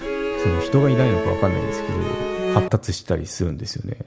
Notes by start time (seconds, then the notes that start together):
0.00 C#4 E4 G#4 C#5
0.35 B3
0.67 A3 A4
1.34 G#3
2.01 F#4 D#5
2.37 F#3